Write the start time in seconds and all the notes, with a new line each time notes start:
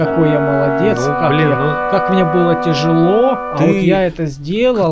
0.00 A#3 C#4 F#4 E5
0.95 B3 D5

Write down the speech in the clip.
какой я молодец, Ну, как, блин, я- ну как мне было тяжело, а вот Ты- я это сделал.